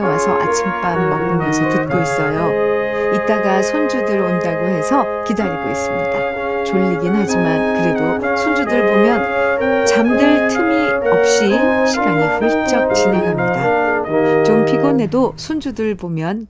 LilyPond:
<<
  \new Staff \with { instrumentName = "trumpet" } { \time 4/4 \tempo 4 = 128 cis''2. dis''4 | f''4 dis''2.~ | dis''2.~ dis''8 f''8~ | f''2. fis''8 gis''8~ |
gis''4 fis''8 f''4 dis''4 f''8~ | f''8 g''4 gis''4 f''4 fis''8~ | fis''8 gis''4 f''4 g''4 f''8 | g''16 gis''16 f''4. dis''2 | }
  \new Staff \with { instrumentName = "horn" } { \time 4/4 gis'4 ais'2~ ais'8 c''8 | cis''4 c''2.~ | c''2.~ c''8 cis''8~ | cis''4. gis'2~ gis'8~ |
gis'2~ gis'8 c''4 cis''8~ | cis''4. dis''4 cis''4.~ | cis''8 c''4 ais'4. c''4 | gis'8 c''8 ais'8 gis'8 g'2 | }
  \new Staff \with { instrumentName = "trombone" } { \time 4/4 f'2 fis'2 | gis'1~ | gis'1~ | gis'4. cis'2 dis'8~ |
dis'4. cis'4 gis'4.~ | gis'8 ais'4 gis'2 ais'8~ | ais'8 dis'4 f'8 d'8 dis'4.~ | dis'4 d'4 ais2 | }
  \new Staff \with { instrumentName = "tuba" } { \time 4/4 cis'4 ais4 fis8 f8 dis4 | cis4 gis2.~ | gis2.~ gis8 cis'8~ | cis'2.~ cis'8 c'8~ |
c'4. cis'4 gis4 cis'8~ | cis'8 c'8 ais8 c'4 cis'4 ais8~ | ais8 c'4 d'8 ais8 dis'8 c'8 gis8 | f4 ais4 dis2 | }
>>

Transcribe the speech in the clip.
와서 아침밥 먹으면서 듣고 있어요. 이따가 손주들 온다고 해서 기다리고 있습니다. 졸리긴 하지만 그래도 손주들 보면 잠들 틈이 없이 시간이 훌쩍 지나갑니다. 좀 피곤해도 손주들 보면